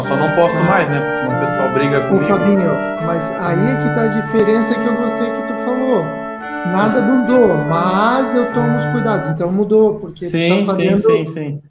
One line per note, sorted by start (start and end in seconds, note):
0.00 0.43 G3
0.00 0.45 D4
0.00 0.44 A#4
0.00 0.44 G5
0.44 0.87 A3
0.44 0.87 C4
0.44 0.87 C5
0.44 0.85 A5
0.85 1.30 A#3
0.85 1.72 D4
0.85 1.29 A#4
0.85 1.28 G5
1.29 1.52 F3
1.29 1.92 A4
1.29 1.71 F5
1.52 1.72 G3
1.71 2.15 A3
1.71 2.14 C#4
1.71 2.14 E5
1.92 2.11 G4
2.11 3.01 D4
2.11 2.53 F4
2.11 2.56 D5
2.18 2.37 A#3
2.37 2.54 A3
2.54 2.97 G3
2.54 2.97 A#4
2.54 3.41 E5
2.99 3.42 A3
2.99 3.43 C#4
2.99 7.27 A4
3.42 4.28 D3
3.42 4.29 D4
3.42 4.27 F#5
4.28 6.40 A3
4.28 6.41 C#4
4.28 6.39 E5
6.39 8.10 D4
6.39 6.82 D4
6.39 7.66 F#5
6.82 7.25 C#4
7.27 7.45 B3
7.27 8.09 B4
7.45 7.67 A3
7.66 8.09 G3
7.66 8.51 E5
8.09 8.51 A3
8.09 8.51 C#4
8.09 9.37 A4
8.51 9.38 D3
8.51 8.94 D4
8.51 9.37 F#5
8.95 9.38 C#4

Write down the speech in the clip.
Só não posto ah. mais, né? Porque senão o pessoal briga comigo. Ô, Fabinho, mas aí é que tá a diferença que eu gostei que tu falou Nada mudou, mas eu tomo os cuidados. Então mudou, porque sim, tá fazendo, sim, sim, sim.